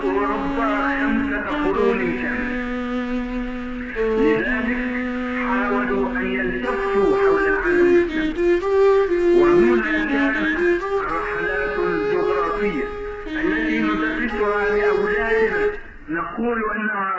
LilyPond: \new Staff \with { instrumentName = "viola" } { \time 4/4 \tempo 4 = 122 cis'2. d'8 ais8 | b1 | a4 b2.~ | b4. g'2 f'8~ |
f'8 dis'8 f'8 g'4 f'4. | dis'8 cis'8 dis'8 f'8 g'8 gis'4.~ | gis'2. dis'4~ | dis'4 gis'2 a'8 gis'8 | }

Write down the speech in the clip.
أوروبا خمسة قرون كاملة. لذلك حاولوا أن يلتفوا حول العالم الإسلامي. وهنا كانت الرحلات الجغرافية التي ندرسها لأولادنا. نقول أنها